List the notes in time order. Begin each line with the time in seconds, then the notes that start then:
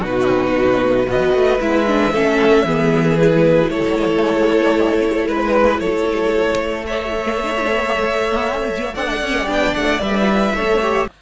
0.00 B2 D#4 F#4 B4
1.05 B3 F#4 B4 D#5
1.33 A3
1.60 G#3 E4 E5
1.86 D4
2.12 A3 C#4 A4
2.64 E3 B3 G#4
3.17 E4 B4
3.69 A3 A4 C#5
5.27 G#3 B4
5.78 A3 A4 C#5
6.84 A4 C#5 E5
8.94 D4 D5 F#5
9.21 C#4
9.47 B3 D4 G5
9.74 A3 F#5
10.00 G3 B4 E5
10.54 A3 A4 C#5
10.82 G4